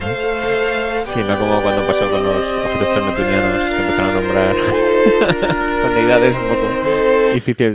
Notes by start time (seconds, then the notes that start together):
0.00 A3 A4 C5 F5
1.04 B3 G4 D5 G5
2.11 C4 D#5
2.64 C5
3.15 D4 F4 F5
3.69 A#4
4.16 D#4
4.23 C5
4.71 A4
5.25 D4 A#4
6.31 C4 D#4 C5
6.84 A4